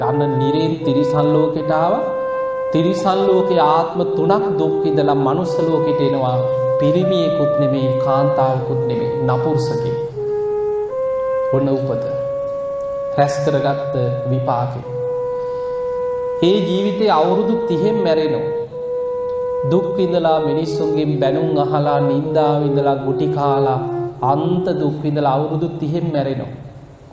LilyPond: \new Staff \with { instrumentName = "horn" } { \time 4/4 \tempo 4 = 77 a'4 b'4 c''2 | b'4 g'2 b'4 | c''4 d''4 c''4 ais'4~ | ais'4 gis'4 c''4 cis''4~ |
cis''2. b'4~ | b'2 ais'2 | b'2 ais'8 gis'8 fis'4 | b'8 ais'8 gis'8 fis'8 gis'8 f'8 fis'4 | }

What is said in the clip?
අන්න නිරේන් තිරිසන් ලෝකෙට ආවා. තිරිසන් ලෝකේ ආත්ම තුනක් දුක් විඳලා මනුස්ස ලෝකෙට එනවා. පිරිමියෙකුත් නෙමෙයි කාන්තාවකුත් නෙමෙයි නපුරුෂකේ. ඔන්න උපත. රැස් කරගත්ත විපාකේ. ඒ ජීවිතේ අවුරුදු 30න් මැරෙනවා. දුක් විඳලා මිනිස්සුන්ගෙන් බැනුම් අහලා නින්දා විඳලා ගුටි කාලා අන්ත දුක් විඳලා අවුරුදු 30න් මැරෙනවා.